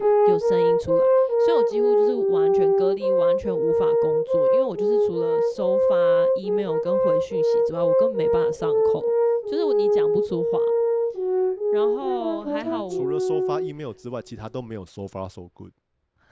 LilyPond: \new Staff \with { instrumentName = "horn" } { \time 4/4 \tempo 4 = 140 gis'4 ais'4 c''4 ais'4 | gis'4 g'2 c''4 | ais'2 c''4 gis'4 | ais'4 c''2 gis'8 ais'8 |
c''4 ais'4 c''4 ais'4 | a'4 ais'4 gis'2 | ais'2 fis'4 gis'4 | fis'8 e'8 d'8 e'8 fis'2 | }